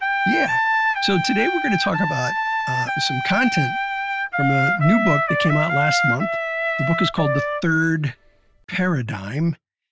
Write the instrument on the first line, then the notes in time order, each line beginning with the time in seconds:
trumpet
0.00 G5
0.48 A5
0.95 G5
1.93 A5
2.86 G5
4.32 F5
4.80 E5
5.27 D5
5.49 E5
5.69 F5
6.19 E5
7.17 D5